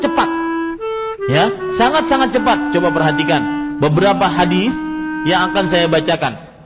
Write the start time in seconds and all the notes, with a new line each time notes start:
0.00 E4
0.77 A4
1.18 G4
1.56 F#4
1.92 E4
2.33 D4
3.89 C4
4.24 D4
4.63 D#4